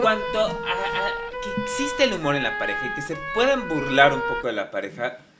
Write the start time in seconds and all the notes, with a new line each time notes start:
0.00 B4
0.46 A#4
1.31 B4
2.21 G#4
3.11 C#5
3.56 B4
3.99 A#4